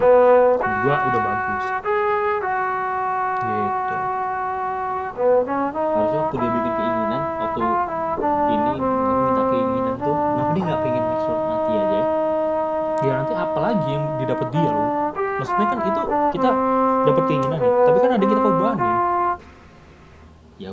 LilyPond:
\new Staff \with { instrumentName = "trombone" } { \time 4/4 \tempo 4 = 99 b4 fis'2 gis'4 | fis'1~ | fis'8 b8 cis'8 dis'4 e'4.~ | e'8 f'8 e'8 d'4 c'4.~ |
c'8 d'4 dis'2~ dis'8~ | dis'1 | d'4 g'8 f'8 e'8 d'8 c'4~ | c'4 b4 c'4 f'4 | }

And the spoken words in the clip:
lah. Menurut gua udah bagus. Gitu. Harusnya waktu dia bikin keinginan waktu ini apa minta keinginan tuh kenapa dia nggak pengen Max Lord mati aja ya? Ya nanti apa lagi yang didapat dia loh maksudnya kan itu kita dapat keinginan nih tapi kan ada yang kita korbanin. Ya